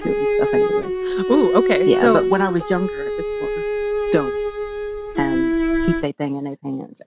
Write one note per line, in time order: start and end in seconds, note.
0.00 0.83 G#4
0.83 2.57 F#4
2.59 5.15 G#4
5.15 6.02 E4